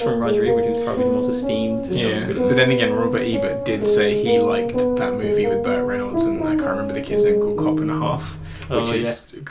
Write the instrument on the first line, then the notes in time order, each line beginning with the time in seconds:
tuba
0.00 A#3
0.23 G#3
0.46 A#3
0.96 B3
1.42 C#4
1.88 F#3
2.37 B3
3.32 C#4
3.80 G#3
4.26 A#3
4.73 B3
5.22 G#3
5.43 A#3
5.64 B3
6.13 E4
6.39 D#4
6.59 C#4
7.10 G#3
7.56 D#3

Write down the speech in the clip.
from Roger Ebert who's probably the most esteemed Yeah, critic. but then again, Robert Ebert did say he liked that movie with Burt Reynolds and I can't remember the kid's name called Cop and a Half, oh, which Oh, is